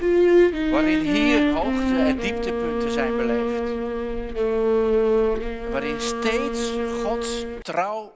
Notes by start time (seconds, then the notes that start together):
0.00 F4
0.53 D#4
1.04 D4
1.63 C4
2.18 A#3
4.35 A3
5.41 A#3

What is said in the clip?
waarin hier hoogte- en dieptepunten zijn beleefd? En waarin steeds Gods trouw